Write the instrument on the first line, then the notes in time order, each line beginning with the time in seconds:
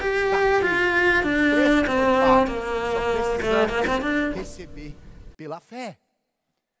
cello
0.00 G4
0.62 F4
1.23 D4
1.86 C4
2.47 A#3
3.42 A3
3.68 A#3
3.87 C4
4.01 D4